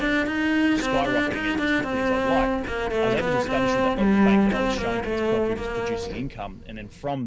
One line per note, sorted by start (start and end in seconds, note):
0.00 0.26 D4
0.26 0.79 D#4
0.81 1.05 C4
1.05 1.31 D4
1.34 1.58 D#4
1.58 1.83 D4
1.83 2.63 C4
2.67 2.91 A#3
2.91 3.17 A3
3.20 3.46 B3
3.47 3.97 C4
3.97 4.50 G3
4.52 4.77 C4
4.77 5.03 A#3
5.04 5.56 A3
5.56 6.09 A#3